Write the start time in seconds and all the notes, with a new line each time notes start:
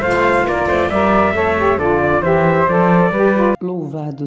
0.00 A3 F4 C5 F5
0.47 A#3 A#4 D5
0.67 A3 C5
0.89 G3 A#4 D5 E5
1.33 A3 A4 C#5
1.57 G4
1.77 D3 F4 A4 D5
2.02 D5
2.21 E3 G4 C5 E5
2.68 F3 A4 D5
3.10 G3 G4 B4
3.34 F4